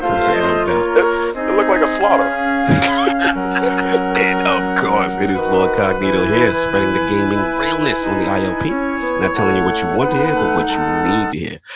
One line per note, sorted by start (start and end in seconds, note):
0.00 0.67 A3
0.00 1.34 F4
0.00 0.66 C5
0.00 0.34 F5
0.34 0.65 D#5
0.65 1.33 A#3
0.65 1.33 A#4
0.65 1.32 C#5
1.33 2.00 C4
1.33 2.01 D#4
1.33 3.34 G#4
1.33 2.00 D#5
2.02 5.33 C#4
2.02 2.65 C#4
2.02 3.34 F5
2.65 3.32 C#3
3.34 5.34 F#3
3.34 5.34 A#4
3.34 6.01 F#5
5.33 5.98 D#3
5.33 6.00 F#4
5.33 8.67 B4
5.98 7.32 E3
5.98 10.00 E4
5.98 9.33 G#5
7.33 8.00 E4
8.00 8.67 D#4
8.67 8.99 C#4
8.67 9.98 C#5
8.99 9.32 B3
9.33 10.00 A3
9.33 11.33 F#5
9.98 10.33 B3
9.98 11.33 D#4
9.98 10.65 B4
10.33 10.66 A3
10.67 11.33 G#3
10.67 11.33 A4